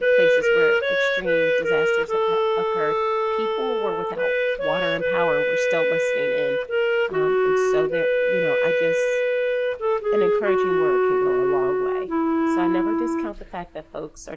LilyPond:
\new Staff \with { instrumentName = "clarinet" } { \time 4/4 \tempo 4 = 144 b'4 ais'4 cis''4 b'4 | ais'4 a'2.~ | a'2 b'4 cis''4 | b'1 |
ais'4 fis'2 b'4~ | b'2.~ b'8 a'8 | gis'4 fis'2.~ | fis'4 e'2. | }